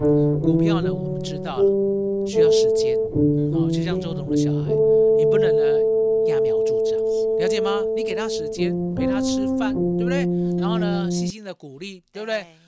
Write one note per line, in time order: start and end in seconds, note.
0.00 0.38 D3
0.43 0.81 E3
0.81 1.55 F#3
1.55 2.33 G3
2.33 3.11 A3
3.14 3.51 D3
3.51 3.89 E3
3.89 4.26 F#3
4.26 4.65 D3
4.67 8.57 A3
8.57 8.96 F3
8.96 9.74 C4
9.75 11.30 F3